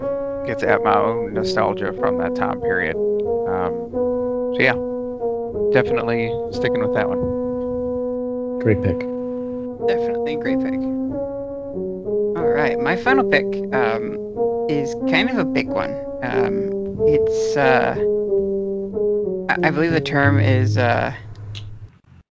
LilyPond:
\new Staff \with { instrumentName = "tuba" } { \time 4/4 \tempo 4 = 92 cis'4 ais4 fis4 b4 | ais8 gis8 ais4 b2 | ais8 gis8 ais4 b2~ | b2. ais4 |
c'4 cis'4 fis8 gis8 ais4 | g4 gis4 ais4 c'4 | cis'4 g4 a4 ais8 gis8 | g4 gis8 fis8 f8 cis8 gis,4 | }